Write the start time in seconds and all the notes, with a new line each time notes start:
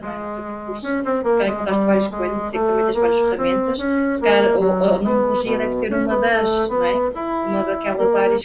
0.02 G#3
0.82 C#4
1.04 C4
1.23 A#3
1.46 G#3
1.68 G3
2.10 G#3
2.53 A3
2.94 A#3
3.37 C4
3.77 C#4
4.21 A#3
4.59 F#3
5.04 B3
5.44 B2
5.90 C#4
6.08 B3
6.32 A3
6.68 B3
7.14 E4
7.98 A#3